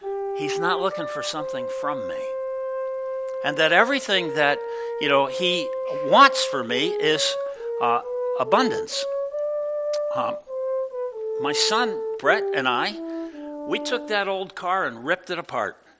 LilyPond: \new Staff \with { instrumentName = "horn" } { \time 4/4 \tempo 4 = 135 g'2 d''4 c''4~ | c''1~ | c''4~ c''16 ais'2~ ais'8 c''16~ | c''2. gis'4 |
cis''4 ais'4 b'4 a'4 | cis''4 d''2~ d''8 c''8~ | c''8 b'8 a'2~ a'8 g'8~ | g'8 fis'8 e'4 d'2 | }